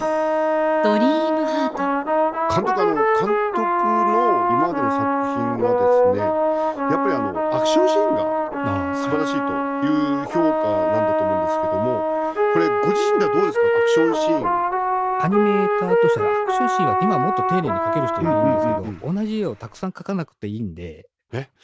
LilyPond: \new Staff \with { instrumentName = "trombone" } { \time 4/4 \tempo 4 = 102 dis'2. cis'8 dis'8 | e'8 fis'16 gis'16 a'8 gis'8 f'2 | cis'4. b4 dis'4 cis'8~ | cis'8 dis'2 cis'4.~ |
cis'4. dis'2~ dis'8~ | dis'4 gis'2 ais'4 | dis'8 f'8 fis'4 gis'4 ais'8 gis'8 | fis'2 e'4 dis'4 | }